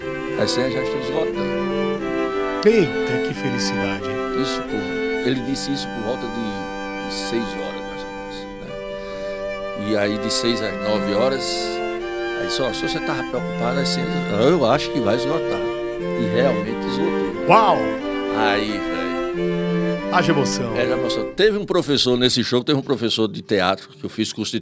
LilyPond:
<<
  \new Staff \with { instrumentName = "violin" } { \time 4/4 \tempo 4 = 90 c''2 d''4 e''4 | fis''4 g''4 e''4 fis''4 | g''1~ | g''4 d''2 e''4~ |
e''4 f''4 g''2 | f''2 d''2 | c''4 ais'4 c''4 d''4 | e''4 d''2 c''4 | }
  \new Staff \with { instrumentName = "violin" } { \time 4/4 g'4 a'4 b'8 a'8 g'4 | a'4 b'4 g'4 a'4 | b'1~ | b'2. c''4~ |
c''2 d''4 c''4~ | c''2 ais'2 | a'4 g'4 f'8 e'8 d'4 | c'4 a'4 b'4 g'4 | }
  \new Staff \with { instrumentName = "viola" } { \time 4/4 e'4. f'4. e'8 d'8 | c'4 d'4 c'2 | d'1~ | d'4 g'2.~ |
g'4 f'2 e'4 | a'2 f'2~ | f'8 dis'8 d'4 c'4 g'4 | e'8 f'4 e'8 d'4 e'4 | }
  \new Staff \with { instrumentName = "cello" } { \time 4/4 c'8 b8 a4 g4 c'8 b8 | a4 g4 c'8 b8 a4 | g1~ | g2. c'4 |
g4 a4 ais4 c'4 | f2 ais2 | f4 g4 a4 b4 | c'4 f4 g4 c4 | }
>>